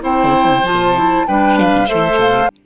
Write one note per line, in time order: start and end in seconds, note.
0.00 0.62 C4
0.00 0.62 E4
0.00 1.27 C5
0.00 0.65 G5
0.62 1.24 F3
0.62 0.95 F4
0.62 1.27 A5
0.95 1.26 E4
1.27 1.89 G3
1.27 1.87 D4
1.27 1.88 B4
1.27 1.58 G5
1.59 1.87 F5
1.87 2.49 A3
1.87 2.49 A4
1.87 2.49 C5
1.87 2.18 E5
2.20 2.49 F5